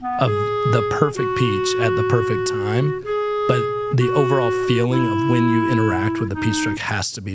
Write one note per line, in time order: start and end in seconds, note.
0.00 0.23 B3
0.24 1.14 G#4
1.14 3.01 F#4
3.03 3.96 G#4
3.98 4.89 F#4
4.89 6.29 E4
6.31 6.77 D#4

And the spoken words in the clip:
of the perfect peach at the perfect time, but the overall feeling of when you interact with the peach truck has to be